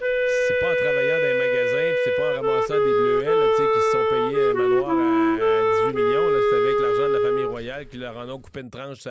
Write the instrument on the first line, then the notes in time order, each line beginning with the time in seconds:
clarinet
0.00 B4
2.40 A4
2.68 G#4
3.24 A4
4.31 G#4
4.54 F#4
4.86 E4
5.38 A4
5.92 G#4